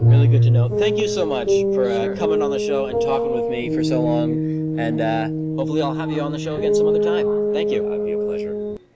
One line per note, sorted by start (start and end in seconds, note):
0.00 0.70 A#2
0.70 1.43 G#3
1.45 2.17 G3
2.17 2.90 G#3
2.91 3.63 A#3
3.63 6.55 D#3
6.56 8.76 G#3